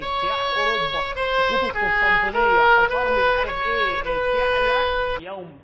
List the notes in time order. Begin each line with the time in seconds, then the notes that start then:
0.00 C#5
1.15 C5
1.74 G#4
2.33 A#4
2.89 B4
3.46 C#5
4.04 B4